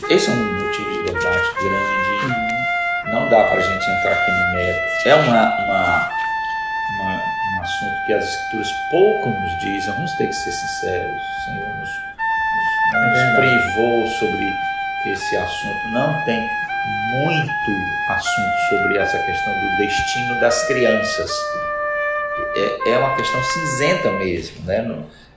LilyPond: \new Staff \with { instrumentName = "trumpet" } { \time 4/4 \tempo 4 = 79 gis'4. ais'8 c''4 f''4 | e''4 f''4 e''4 f''4 | a''2 g''2~ | g''1 |
a''4 f''4 g''2 | gis''2 g''4 gis''4 | f''4 g''2 dis''4 | d''2 c''2 | }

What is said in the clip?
Esse é um motivo de debate grande. Uhum. Não dá para a gente entrar aqui no mérito. É uma, uma, uma, um assunto que as escrituras pouco nos dizem. Vamos ter que ser sinceros. O Senhor nos, nos, não é nos privou sobre esse assunto. Não tem muito assunto sobre essa questão do destino das crianças. É, é uma questão cinzenta mesmo, né? Não